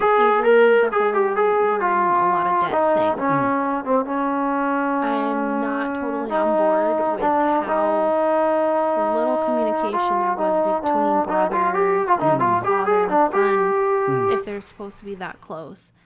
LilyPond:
\new Staff \with { instrumentName = "trombone" } { \time 4/4 \tempo 4 = 133 gis'4 ais'4 gis'8 g'8 gis'4 | f'2 dis'4 cis'4~ | cis'8 c'8 cis'2.~ | cis'2 dis'2 |
d'4 dis'2.~ | dis'2 f'4 dis'4 | d'4 dis'8 f'8 g'8. f'16 dis'8 f'8 | g'8 gis'8 d'8 g'2~ g'8 | }